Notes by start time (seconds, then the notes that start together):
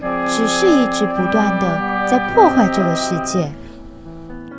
0.00 F3 C4 G#4 D5
1.14 G3 G4
1.75 B3
2.30 C3 C4 D#5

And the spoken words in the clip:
只是一直不断的在破坏这个世界。